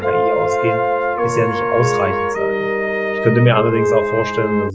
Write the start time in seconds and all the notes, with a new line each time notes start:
0.00 A3 F4 C5 F5
1.16 A#3 A#4 C#5
1.75 G#3
2.34 G3 D#4 D#5
3.52 G#3 G#4 C5